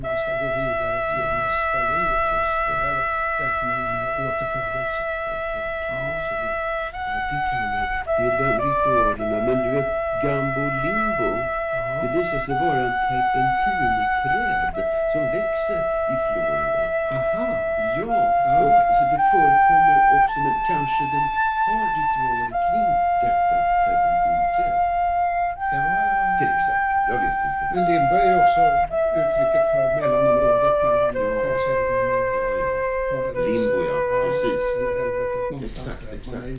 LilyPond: \new Staff \with { instrumentName = "flute" } { \time 4/4 \tempo 4 = 54 e''1~ | e''2~ e''16 fis''4 e''8 d''16~ | d''16 e''2. fis''8.~ | fis''4~ fis''16 e''2~ e''8.~ |
e''16 f''4 g''4 a''4.~ a''16~ | a''16 f''2~ f''8. g''4~ | g''4 f''4 e''4 d''4 | c''2 b'2 | }